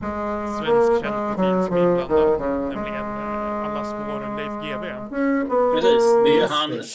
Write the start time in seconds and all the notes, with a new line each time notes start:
0.01 G#3
0.65 A#3
1.03 G#3
1.36 F#3
1.69 F3
2.08 D#3
2.38 C#3
2.74 G#3
5.10 C#4
5.49 B3
5.80 A#3